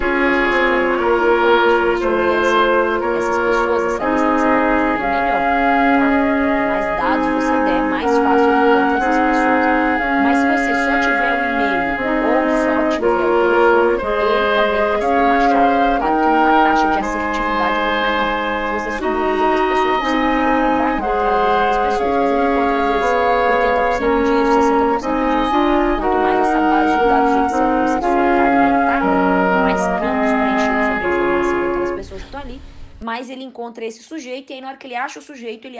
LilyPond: <<
  \new Staff \with { instrumentName = "flute" } { \time 4/4 \tempo 4 = 60 cis''2 c''4 cis''4 | dis''4 f''4 dis''4 gis''4 | fis''2 f''2 | dis''4 cis''4 dis''4 f''4 |
g''4 gis''2 ais''4 | gis''4 fis''4 f''2 | ais''4 gis''4 fis''2 | f''4 dis''2 cis''4 | }
  \new Staff \with { instrumentName = "oboe" } { \time 4/4 gis'4 ais'4 c''4 ais'4 | gis'1 | ais'4 gis'2.~ | gis'4 ais'4 c''4 cis''8 c''8 |
ais'4 c''2 dis''4~ | dis''4 c''4 cis''2~ | cis''4 dis''4 ais'2 | gis'4 ais'4 gis'2 | }
  \new Staff \with { instrumentName = "clarinet" } { \time 4/4 f'1 | dis'4 cis'2 dis'4 | cis'4 dis'4 cis'2 | dis'4 f'4 gis'2 |
dis'2. fis'4 | dis'4 gis'2. | cis'4 dis'8 f'8 fis'8 dis'8 cis'8 dis'8 | f'8 cis'4 c'16 ais16 c'4 f'4 | }
  \new Staff \with { instrumentName = "bassoon" } { \time 4/4 cis'8 c'8 ais4 a4 ais4 | c'4 cis'2 c'4 | ais4 c'4 cis'2 | c'4 ais4 gis4 cis'4 |
dis'4 gis2 dis'4 | c'4 gis4 cis'4 b4 | ais4 c'8 d'8 dis'4 ais8 c'8 | cis'4 fis4 gis4 cis4 | }
>>